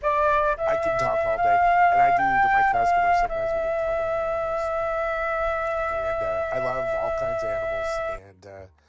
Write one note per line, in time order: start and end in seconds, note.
0.02 0.56 D5
0.57 1.36 E5
1.36 2.18 F5
2.18 2.73 G5
2.73 3.27 F5
3.28 8.18 E5